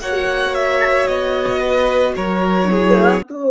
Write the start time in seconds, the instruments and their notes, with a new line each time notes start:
0.00 cello A#3, viola F#4, violin C#5 F#5
0.54 violin E5
1.06 cello B3, violin D#5
1.59 violin B4
2.15 cello F#3, violin A#4 C#5
2.67 viola E4, violin G#4